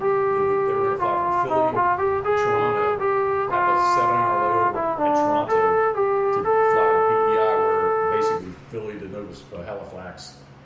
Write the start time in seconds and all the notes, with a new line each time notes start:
0.00 G4
0.99 F4
1.48 D#4
1.75 F4
1.98 G4
2.24 G#4
2.99 G4
3.50 F4
4.74 E4
4.97 D4
5.47 A4
5.94 G4
6.44 A4